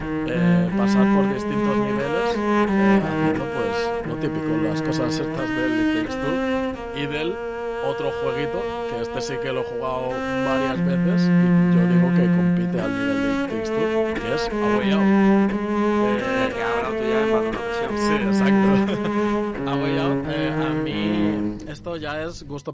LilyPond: \new Staff \with { instrumentName = "cello" } { \time 4/4 \tempo 4 = 89 dis8 f8 g4 gis4 ais8 gis8 | g8 dis8 ais4 dis2 | dis'4 c'4 ais2~ | ais2. c'4 |
f2. cis'4 | a4 ais8 gis8 g4 gis4 | c'8 ais8 a4 ais8 gis8 g4 | gis4 cis4 dis4 gis,4 | }